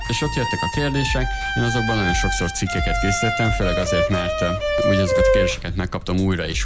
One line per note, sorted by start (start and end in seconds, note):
0.00 0.94 A#5
0.94 1.18 A5
1.20 2.65 G5
2.65 3.60 F5
3.60 3.85 D#5
3.85 4.09 D5
4.10 4.59 D#5
4.60 5.06 D5
5.06 5.55 C5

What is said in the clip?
és ott jöttek a kérdések, én azokban nagyon sokszor cikkeket készítettem, főleg azért, mert uh, ugyanazokat a kérdéseket megkaptam újra és